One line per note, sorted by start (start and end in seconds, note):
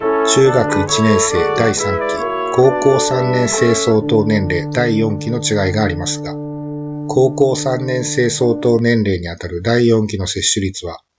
0.00 0.43 A3
0.00 0.44 C#4
0.00 0.44 E4
0.00 0.63 A4
0.43 0.87 D3
0.43 0.88 D4
0.43 0.67 F#4
0.67 0.89 G#4
0.67 0.87 B4
0.87 1.30 A3
0.87 1.32 E4
0.87 1.75 A4
0.87 1.30 C#5
1.30 1.52 G#3
1.30 1.77 F#4
1.30 1.74 D5
1.54 1.75 F#3
1.75 2.19 G#3
1.75 2.61 E4
1.75 2.20 B4
1.75 2.00 E5
2.00 2.17 D5
2.17 2.63 A#3
2.17 3.09 F#4
2.17 2.61 C#5
2.61 2.87 B3
2.61 3.50 D4
2.61 3.07 D5
2.88 3.09 A3
3.09 3.50 G3
3.09 3.51 B4
3.09 3.97 E5
3.50 3.95 A3
3.50 3.98 C#4
3.50 8.79 A4
3.97 8.39 D3
3.97 8.79 D4
3.97 8.79 F#5
8.39 8.79 D4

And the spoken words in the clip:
中学1年生第3期、高校3年生相当年齢第4期の違いがありますが、高校3年生相当年齢にあたる第4期の接種率は